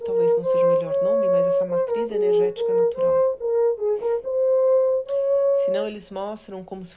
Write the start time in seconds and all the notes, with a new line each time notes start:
0.00 A#4
0.42 C5
0.83 C#5
1.68 C5
1.87 A#4
2.10 G#4
2.56 A#4
2.94 C5
3.40 A#4
3.78 G#4
4.01 A#4
4.24 C5
5.06 C#5